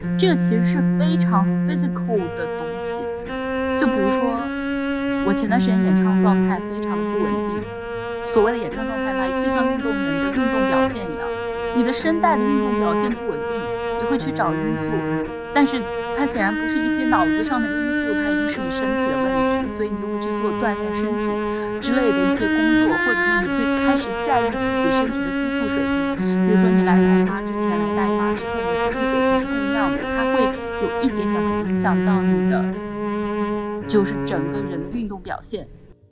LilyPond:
\new Staff \with { instrumentName = "cello" } { \time 4/4 \tempo 4 = 55 f2 ais4 c'4 | cis'4 fis4 gis4 ais4 | c'4 cis'8 c'8 ais4 gis4 | ais4 dis4 ais4 dis'4 |
d'4 c'4 gis2 | cis'8 dis'8 f'8 cis'8 ais8 c'8 cis'4 | fis4 gis4 ais8 c'8 cis'8 c'8 | ais8 gis8 fis4 gis4 cis4 | }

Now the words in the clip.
这个其实是非常 physical 的东西。就比如说我前段时间演唱状态非常的不稳定。所谓的演唱状态，like 就像运动员的运动表现一样，你的声带的运动表现不稳定，你就会去找因素，但是它显然不是一些脑子上的因素，它一定是你身体的问题，所以你就会去做锻炼身体之类的一些工作，或者说你会开始在意自己身体的激素水平，比如说你来大姨妈之前，来大姨妈之后，你的激素水平是不一样的，它会有一点点会影响到你的，就是整个人的运动表现，